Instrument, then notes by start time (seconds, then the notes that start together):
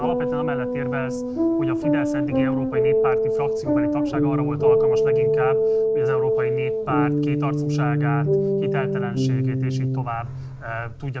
tuba
0.00 B3
1.35 E4
1.82 D4
2.31 C4
2.72 A3
3.65 D4
4.12 D3
4.59 A3
6.89 D3
8.24 G3
9.13 C3